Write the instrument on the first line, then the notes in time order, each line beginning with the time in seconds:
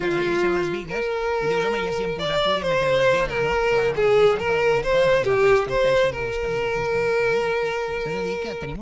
violin
0.00 F4
0.88 A#4
2.18 D5
2.62 C5
3.28 A#4
3.96 G#4
4.39 A#4
4.83 C5
5.24 G4
5.68 C5
6.12 A#4